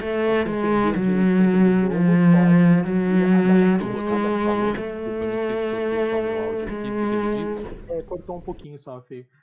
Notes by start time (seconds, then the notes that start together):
0.00 A3
0.46 G#3
0.95 F#3
1.90 F3
2.84 F#3
3.79 G#3
4.76 A3
6.68 G#3